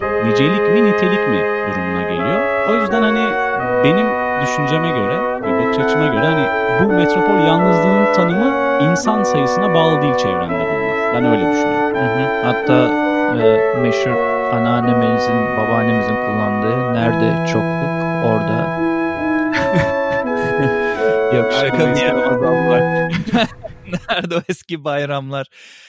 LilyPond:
<<
  \new Staff \with { instrumentName = "trumpet" } { \time 4/4 \tempo 4 = 83 dis''2. e''4 | fis''4 dis''2~ dis''8 e''8 | fis''8 g''4 fis''4 e''4 fis''8~ | fis''8 d''2 e''4 fis''8~ |
fis''8 g''4 fis''4 e''4.~ | e''8 dis''2. gis''8~ | gis''2. a''4 | gis''4 fis''2 gis''4 | }
  \new Staff \with { instrumentName = "horn" } { \time 4/4 c''2. cis''4~ | cis''4 b'2~ b'8 a'8~ | a'8 ais'8 a'4. b'4 cis''8~ | cis''8 b'2 a'4.~ |
a'2 b'8 cis''4.~ | cis''8 b'2.~ b'8~ | b'2. cis''4 | gis'4 cis''4 b'2 | }
  \new Staff \with { instrumentName = "trombone" } { \time 4/4 gis'1 | fis'2.~ fis'8 e'8~ | e'4. d'2 cis'8~ | cis'8 fis'2 e'4 d'8~ |
d'8 e'4 d'4 a'8 g'8 fis'8~ | fis'2.~ fis'8 e'8~ | e'1~ | e'2 dis'4 b4 | }
  \new Staff \with { instrumentName = "tuba" } { \time 4/4 gis2. cis'4 | ais4 b2~ b8 c'8~ | c'8 cis'4 d'4 gis4 ais8~ | ais8 b2 cis'4 d'8~ |
d'8 cis'4 d'4 a4 ais8~ | ais8 b2. e8~ | e2 e'8 dis'8 cis'4 | b4 a4 b4 e4 | }
>>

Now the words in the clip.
nicelik mi nitelik mi durumuna geliyor. O yüzden hani benim düşünceme göre ve bakış açıma göre hani bu metropol yalnızlığının tanımı insan sayısına bağlı değil çevrende bulunan. Ben öyle düşünüyorum. Hı hı. Hatta e, meşhur anneannemizin, babaannemizin kullandığı nerede çokluk orada. Yok şaka bir. Ramazanlar? Nerede o eski bayramlar?